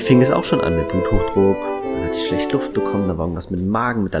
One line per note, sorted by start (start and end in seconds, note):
0.00 0.45 A3
0.00 0.45 C4
0.00 0.45 E4
0.00 0.44 C5
0.44 0.92 G#3
0.44 1.36 E4
0.44 0.87 B4
0.44 1.13 B4
0.87 1.36 A3
0.87 1.33 C5
1.13 1.59 A4
1.35 1.81 B3
1.35 1.83 D4
1.35 1.81 B4
1.60 2.05 G4
1.81 2.26 C4
1.81 2.29 E4
1.81 2.71 A4
2.06 2.16 F#4
2.16 2.25 E4
2.25 2.71 D4
2.25 2.48 D4
2.25 2.71 F#4
2.48 2.70 C4
2.71 3.17 G3
2.71 3.20 B3
2.71 3.17 D4
2.71 3.19 G4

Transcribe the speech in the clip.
fing es auch schon an mit Bluthochdruck, dann hatte ich schlecht Luft bekommen, da war irgendwas mit dem Magen, mit der